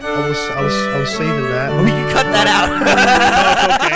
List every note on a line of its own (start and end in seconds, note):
0.00 0.28 D4
0.00 0.57 D4
0.00 0.58 A4
0.00 0.56 F#5
0.31 1.11 D5
0.57 1.12 G3
0.57 1.10 B4
0.57 1.67 E5
1.10 1.67 A3
1.10 1.37 A4
1.10 1.67 C#5
1.37 1.65 G4
1.66 2.23 D3
1.66 2.21 F#4
1.66 2.78 A4
1.66 2.78 D5
2.21 2.78 F#3
2.21 3.04 D4
2.78 3.33 G3
2.78 3.34 G4
2.78 3.35 B4
3.07 3.35 E4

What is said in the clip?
I was, I was, I was saving that. Oh, we can cut that no, it's out.